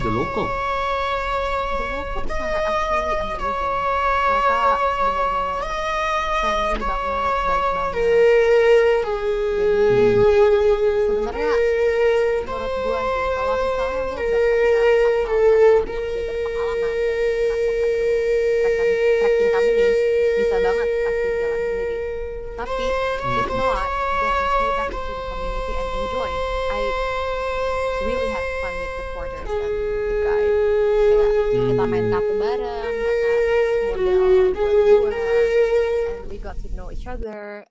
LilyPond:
\new Staff \with { instrumentName = "viola" } { \time 4/4 \tempo 4 = 53 cis''2 dis''4 cis''4~ | cis''4 dis''4 cis''4 ais'4 | gis'2 ais'4 c''4~ | c''8 ais'4 a'8 ais'2~ |
ais'1 | c''8 cis''16 c''16 cis''4 c''2~ | c''2 gis'2~ | gis'4 ais'4 fis'8 gis'8 ais'4 | }